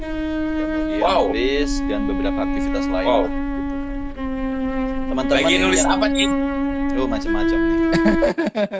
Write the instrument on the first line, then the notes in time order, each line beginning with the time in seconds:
viola
0.00 D#4
1.04 C#4
4.15 C4
5.19 C#4
7.26 E4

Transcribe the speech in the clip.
kemudian wow. nulis dan beberapa aktivitas lain wow. lah gitu kan teman-teman lagi nulis yang... apa nih Oh macam-macam nih.